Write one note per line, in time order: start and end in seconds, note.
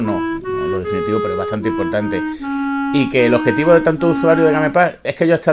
0.00 0.39 E4
0.41 0.80 F#4
0.81 1.59 G#4
1.59 1.95 E4
1.95 2.34 D#4
2.39 3.14 C#4
3.14 3.93 D#4
3.95 4.74 C#4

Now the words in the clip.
No, no lo definitivo, pero es bastante importante. Y que el objetivo de tanto usuario de Game Pass es que yo a esta